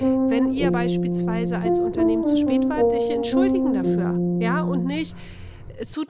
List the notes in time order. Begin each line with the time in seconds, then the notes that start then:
0.00 C4
0.60 F3
1.64 F4
1.97 E4
2.23 D4
2.46 C4
2.77 A#3
3.31 C4
3.82 F3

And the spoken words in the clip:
wenn ihr beispielsweise als Unternehmen zu spät wart, dich entschuldigen dafür. Ja, und nicht, es tut